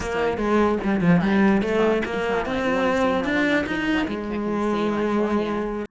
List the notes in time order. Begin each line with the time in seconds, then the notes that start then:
0.00 A#3
0.37 G#3
0.83 G3
1.00 F3
1.21 G3
1.61 A3
2.05 A#3
2.45 C4
3.24 D4
3.66 D#4
4.07 G#3